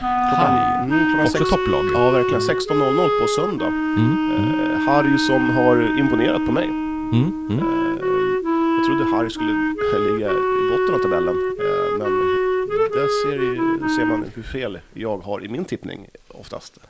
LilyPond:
\new Staff \with { instrumentName = "clarinet" } { \time 4/4 \tempo 4 = 135 b2 dis'4 fis'4~ | fis'2 gis'2 | dis'1~ | dis'1~ |
dis'4 e'4 fis'4 e'4~ | e'4 dis'4 gis'4 fis'4~ | fis'2 gis'4 fis'4~ | fis'8 gis'16 a'16 gis'4 fis'8 e'8 dis'4 | }